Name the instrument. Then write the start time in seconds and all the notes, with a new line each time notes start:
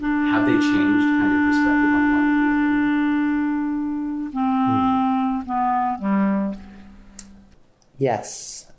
clarinet
0.00 D4
4.33 C4
5.45 B3
5.98 G3